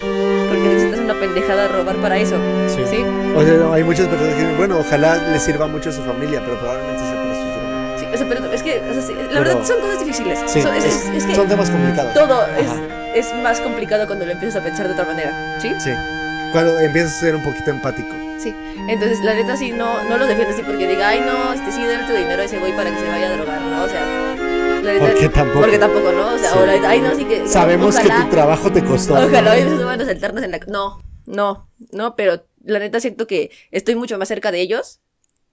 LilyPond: <<
  \new Staff \with { instrumentName = "violin" } { \time 4/4 \tempo 4 = 64 d''4 e''4 d''2 | f''4 g''4 dis''2~ | dis''2~ dis''8. f''4 g''16~ | g''4.~ g''16 f''4 g''4~ g''16~ |
g''1 | ais''4 gis''4 f''4 g''4 | gis''4 fis''4 f''8 dis''8 cis''8 c''8 | ais'4 gis'2 cis''4 | }
  \new Staff \with { instrumentName = "violin" } { \time 4/4 ais'8 a'8 g'4 a'4 g'4 | c''4 g'2.~ | g'2~ g'8. ais'4~ ais'16~ | ais'16 gis'8 ais'2.~ ais'16~ |
ais'1~ | ais'4 c''4 gis'4 ais'4 | c''4 ais'4 gis'8 g'8 f'4 | g'4 dis'2 gis'8 fis'8 | }
  \new Staff \with { instrumentName = "viola" } { \time 4/4 g'8 f'8 c'2 b4 | c'4 d'4 c'2~ | c'2~ c'8. d'4 dis'16~ | dis'2~ dis'16 d'8 dis'4~ dis'16~ |
dis'1~ | dis'2 cis'2 | dis'4 cis'8 dis'8 f'8 g'8 gis'4 | dis'8 cis'8 c'4. ais8 gis4 | }
  \new Staff \with { instrumentName = "cello" } { \time 4/4 g4 c'4 fis4 g4 | a4 b4 c'2 | c4.~ c16 c'4 ais8 gis8 g16~ | g16 f8 dis4 ais4 dis4~ dis16~ |
dis2 dis'2 | g4 gis4 cis'8 c'8 ais4 | gis4 ais8 c'8 cis'8 dis'8 f'8 cis'8 | dis'8 dis8 gis4. fis8 f4 | }
>>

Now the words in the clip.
porque te es una pendejada robar para eso. Sí. Sí. O sea, no, hay muchas personas que dicen, bueno, ojalá les sirva mucho a su familia, pero probablemente sea para sus drogas. Sí, o sea, pero es que, o sea, sí, la Pero- verdad son cosas difíciles. Sí, Son- es, es- es- es que son temas complicados. todo es más complicado cuando lo empiezas a pensar de otra manera. ¿Sí? Sí. Cuando empiezas a ser un poquito empático. Sí. Entonces, la neta, sí, no, no los defiendo así porque diga, ay, no, este sí, dale tu dinero a ese güey para que se vaya a drogar, ¿no? O sea, la neta. Porque tampoco. Porque tampoco, ¿no? O sea, Sí. o la ay, no, sí que. Sabemos ojalá, que tu trabajo te costó. Ojalá ¿no? hoy se van a saltarnos en la. No, no, no, pero la neta siento que estoy mucho más cerca de ellos